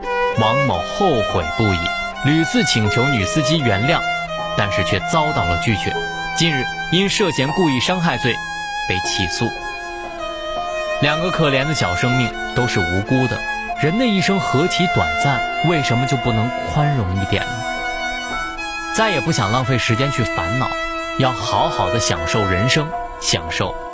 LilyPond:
\new Staff \with { instrumentName = "violin" } { \time 4/4 \tempo 4 = 84 b'8 cis''8 dis''4 f''4 fis''4 | f''8 dis''8 f''4 dis''4 f''4 | g''2 ais''4 gis''4~ | gis''2~ gis''16 dis''4.~ dis''16~ |
dis''16 f''4 fis''4 gis''4 f''8.~ | f''1 | fis''2 gis''4 fis''8 e''8~ | e''2 dis''4 e''4 | }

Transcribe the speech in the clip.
王某后悔不已，屡次请求女司机原谅，但是却遭到了拒绝。近日，因涉嫌故意伤害罪被起诉。两个可怜的小生命都是无辜的，人的一生何其短暂，为什么就不能宽容一点呢？再也不想浪费时间去烦恼，要好好的享受人生，享受